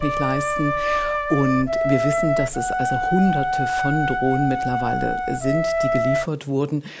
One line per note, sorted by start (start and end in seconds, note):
0.00 1.65 D5
1.66 2.49 E5
2.53 5.41 F#5
5.41 6.24 E5